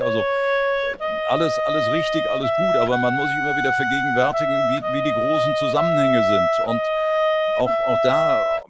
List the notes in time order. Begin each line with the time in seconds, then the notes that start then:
0.00 C#5
0.99 D#5
2.41 E5
2.89 F#5
4.32 E5
4.81 D#5
5.75 E5
6.66 D#5
7.65 E5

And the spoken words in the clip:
Also alles, alles richtig, alles gut, aber man muss sich immer wieder vergegenwärtigen, wie, wie die großen Zusammenhänge sind. Und auch, auch da